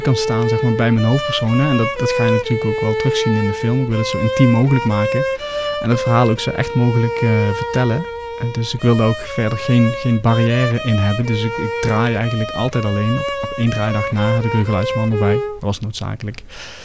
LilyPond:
\new Staff \with { instrumentName = "violin" } { \time 4/4 \tempo 4 = 123 a'2 d''4 cis''4 | b'4 a'2. | c''4. ais'8 c''4 d''4 | c''4 ais'2.~ |
ais'2 dis''4 cis''4~ | cis''4 c''8 d''8 dis''4 ais'4~ | ais'4 dis''4 cis''2 | dis''8 cis''8 c''8 ais'8 c''4 gis'4 | }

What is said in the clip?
kan staan, zeg maar, bij mijn hoofdpersonen. En dat, dat ga je natuurlijk ook wel terugzien in de film. Ik wil het zo intiem mogelijk maken. En het verhaal ook zo echt mogelijk eh, vertellen. En dus ik wilde ook verder geen, geen barrière in hebben. Dus ik, ik draai eigenlijk altijd alleen. Op, op één draaidag na had ik een geluidsman erbij. Dat was noodzakelijk.